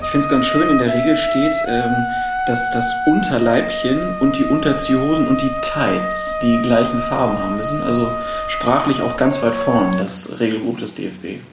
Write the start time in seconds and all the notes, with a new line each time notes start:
0.00 D#5
0.86 E5
1.65 F#5
3.36 D#5
9.20 C#5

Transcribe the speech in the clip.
Ich finde es ganz schön, in der Regel steht, ähm, dass das Unterleibchen und die Unterziehhosen und die Tights die gleichen Farben haben müssen. Also sprachlich auch ganz weit vorn, das Regelbuch des DFB.